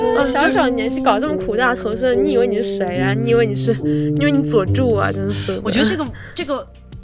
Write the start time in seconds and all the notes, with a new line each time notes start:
0.00 B3
0.42 C4
1.27 F#3
2.11 G3
2.94 C3
3.80 D3
4.65 G2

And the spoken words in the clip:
小小年纪搞这么苦大仇深，你以为你是谁啊？你以为你是，你以为你佐助啊？真是的。我觉得这个 这个